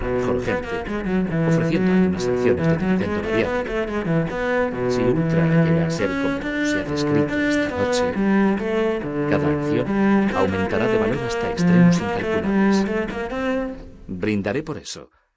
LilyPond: \new Staff \with { instrumentName = "cello" } { \time 4/4 \tempo 4 = 140 b,4 b8 ais8 gis8 fis8 e4 | fis4 b,4 e8 fis8 gis8 a8 | b8 a8 gis8 e8 b4 b,4 | e2 cis'4 d'4 |
d4 d'4 b4 g4 | a4 d2 g4 | c'8 ais8 a4 ais4 f4 | ais8 a8 g4 a8 ais8 c'4 | }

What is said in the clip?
la mejor gente, ofreciendo algunas acciones de dividendo variable. Si Ultra llega a ser como se ha descrito esta noche, cada acción aumentará de valor hasta extremos incalculables. Brindaré por eso,